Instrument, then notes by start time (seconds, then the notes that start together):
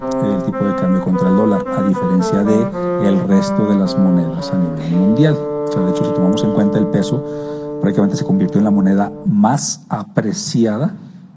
bassoon
0.00 C3
0.51 C4
1.12 B3
1.64 C4
1.92 B3
2.18 A3
2.43 G3
2.71 F3
3.30 G3
3.82 C3
4.35 C#3
4.89 D3